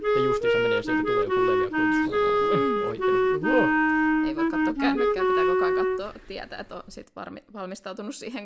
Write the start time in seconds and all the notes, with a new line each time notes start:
0.00 G#4
0.40 A#4
0.84 D#4
1.03 G#4
1.26 F#4
1.69 D#4
2.09 G#4
2.98 F#4
3.39 D#4
4.34 E4
4.49 D#4
4.75 C#4
4.95 G#4
5.16 F#4